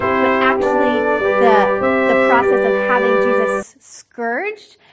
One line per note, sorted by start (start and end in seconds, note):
0.00 0.59 C4
0.00 0.60 E4
0.00 0.90 G4
0.00 0.59 C5
0.59 1.19 B3
0.59 1.23 D4
0.59 1.81 D5
0.90 1.21 A4
1.19 1.79 G3
1.19 3.63 G4
1.19 1.79 B4
1.79 2.41 C4
1.79 2.40 C5
1.79 2.42 E5
2.41 3.62 G3
2.41 3.63 B4
2.41 3.63 D5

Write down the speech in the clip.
but actually, the, the process of having Jesus scourged